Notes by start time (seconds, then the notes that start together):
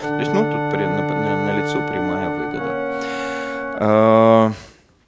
0.00 D3 D4 A4 F#5
1.95 D4
2.57 A#3 C#4 C#5